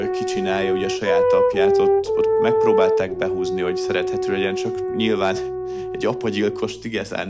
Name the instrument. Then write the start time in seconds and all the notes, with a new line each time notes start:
horn
0.00 F#4
1.03 B4
1.53 G4
2.05 A4
3.08 F#4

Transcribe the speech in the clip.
kicsinálja, ugye a saját apját, ott, ott megpróbálták behúzni, hogy szerethető legyen, csak nyilván egy apagyilkost igazán